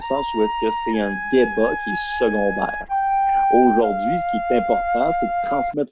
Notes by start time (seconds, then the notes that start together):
0.00 A#5
0.93 G#5
2.88 G5
3.82 F5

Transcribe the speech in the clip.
sens où est-ce que c'est un débat qui est secondaire. Aujourd'hui, ce qui est important, c'est de transmettre